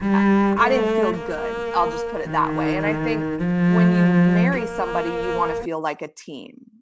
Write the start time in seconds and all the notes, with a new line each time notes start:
0.01 G3
0.58 A3
1.14 A#3
2.26 D#3
3.39 F3
4.55 A#3